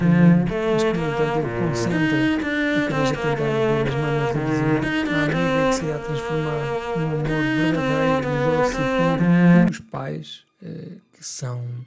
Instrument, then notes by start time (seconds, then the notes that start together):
cello
0.00 F3
0.49 A3
0.95 A#3
1.43 A#2
1.90 D#4
2.42 D4
2.91 C4
3.14 A#3
3.37 A3
3.89 A#3
4.34 D#3
4.83 D#4
5.06 D4
5.32 C4
5.80 A#3
7.28 D#4
7.74 C4
8.23 B3
8.72 C4
9.18 F3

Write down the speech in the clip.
do mundo, mas que no entanto ele concentra apenas a tentar ver as mamas da vizinha, a amiga que se irá transformar num amor verdadeiro e doce e puro, e os pais, que são